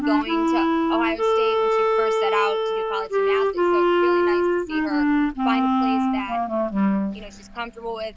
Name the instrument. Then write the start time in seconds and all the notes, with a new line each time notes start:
clarinet
0.00 D4
0.25 E4
1.16 A4
3.09 G4
3.54 F4
4.66 D#4
4.87 D4
5.35 C4
6.25 A#3
6.47 A3
6.69 G3